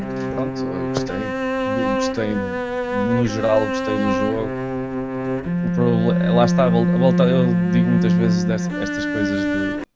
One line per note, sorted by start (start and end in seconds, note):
0.00 1.08 C3
1.08 2.16 C4
2.16 3.25 B3
3.27 4.34 C4
4.34 5.43 C3
5.44 8.70 F3
8.70 9.79 D4